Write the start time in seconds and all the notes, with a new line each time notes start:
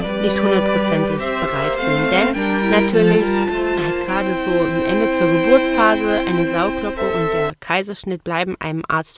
0.00 G3 B4 D5
0.06 G4
1.19 C4 C5 E5
1.50 A#3
1.76 A3 C4 F5
2.33 G3 D4 A#4 G5
2.62 E4
2.92 F3 F4 A4 A5
3.18 G3 A#4
3.49 A3 C5
3.79 A#3
4.06 C4 E4 G5
6.96 A4 E5